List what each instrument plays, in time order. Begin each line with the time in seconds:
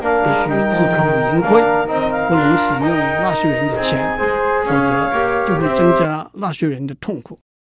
0.00 double bass A#3, trombone D4, flute A#4, clarinet F5
0.25 double bass G#3
0.48 double bass G3, trombone D#4, clarinet G5
0.71 double bass F3
0.96 double bass D#3
1.40 double bass A#3, trombone D4, clarinet F5
1.87 double bass C4, trombone D#4, clarinet D#5
2.11 clarinet F5
2.32 double bass D4, trombone F4
2.80 double bass D#4, trombone D#4, clarinet G5
3.28 clarinet A#5
3.75 double bass C4, flute G#4, clarinet G#5
4.17 double bass G#3, trombone G#4, flute C5
4.64 double bass C#4, flute C#5, clarinet F5
5.11 double bass A#3, trombone G4
5.60 double bass C4, flute C5, clarinet E5